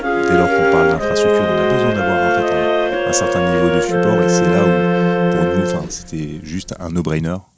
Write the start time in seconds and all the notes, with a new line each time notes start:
0.00 C#4 F4 G#4 F5
0.47 G4 A#4
0.97 G#3 G#4 C5 D#5
1.46 F#4
1.95 A3 F4 F5
2.41 D#5
2.90 A#3 C#5
3.43 A#4
3.87 F3 A4 C5